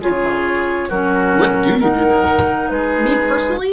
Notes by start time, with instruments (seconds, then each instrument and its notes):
0.00 bassoon C#3, clarinet F4, oboe G#4, flute C#5
0.88 bassoon F#3, clarinet C#4, oboe F#4, flute A#4
1.79 bassoon D#3, clarinet D#4, oboe A#4, flute F#5
2.69 bassoon G#3, oboe G#4, flute B4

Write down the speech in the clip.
do popes. what do you do then? Me personally,